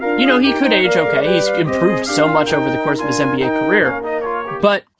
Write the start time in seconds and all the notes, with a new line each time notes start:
0.00 D4 F4 A#4 F5
0.24 G#4
0.42 D#4 G4 A#4 G5
0.61 D#4 C5
0.82 A#3 A#4 D5 F5
1.05 G#3
1.23 G3 B4 G5
1.45 F5
1.65 C4 G4 C5 D#5
1.86 G#4
2.05 D4 G4 A#4 F5
2.26 F4
2.45 D#4 G5
2.98 D4 F4 G#5
3.40 D#4 G5
3.82 A#3 C#4 F5
4.03 D#4 D#5
4.20 F4 C#5
4.46 G4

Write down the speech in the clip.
you know he could age okay. He's improved so much over the course of his NBA career, but